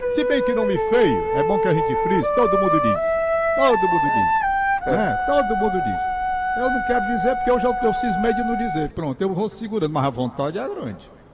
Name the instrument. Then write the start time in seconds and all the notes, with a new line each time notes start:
flute
0.00 B4
0.74 A4
2.22 D5
2.95 E5
3.68 A5
4.42 G5
4.80 F#5